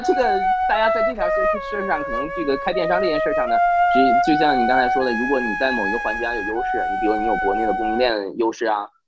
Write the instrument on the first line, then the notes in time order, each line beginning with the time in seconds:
flute
0.00 F#5
0.73 E5
1.17 D#5
1.54 C#5
2.70 D#5
3.46 F5
4.23 F#5
4.99 G#5
6.53 F#5